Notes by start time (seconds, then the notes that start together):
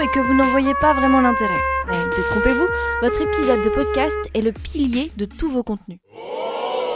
0.00 C5
0.64 C#5
1.23 C5
1.87 A#4
3.06 G#4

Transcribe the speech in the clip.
et que vous n'en voyez pas vraiment l'intérêt. Mais détrompez-vous, votre épisode de podcast est le pilier de tous vos contenus.